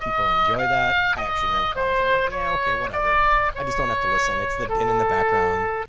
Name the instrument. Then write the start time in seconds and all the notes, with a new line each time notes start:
oboe
0.00 D#5
0.57 F5
1.17 D#5
1.75 C5
2.30 C#5
2.92 D5
3.55 C#5
4.68 A4